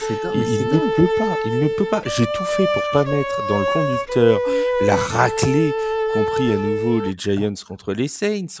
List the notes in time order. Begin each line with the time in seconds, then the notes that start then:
0.00 A4
2.04 D5
3.05 C#5
4.08 B4
5.09 A4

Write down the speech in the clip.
dingue. il- ne peut pas. Il ne peut pas. J'ai tout fait pour pas mettre dans le conducteur la raclée qu'ont pris à nouveau les Giants contre les Saints.